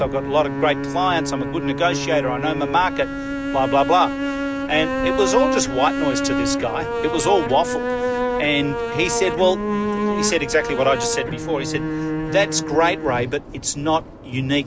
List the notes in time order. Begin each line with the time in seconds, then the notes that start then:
0.00 C#3
2.82 C#4
4.70 C4
5.66 C#4
6.63 A#3
7.50 B3
8.44 A#3
9.39 G#3
10.32 A#3
11.29 D#3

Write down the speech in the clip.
I've got a lot of great clients. I'm a good negotiator. I know my market, blah, blah, blah. And it was all just white noise to this guy. It was all waffle. And he said, Well, he said exactly what I just said before. He said, That's great, Ray, but it's not unique.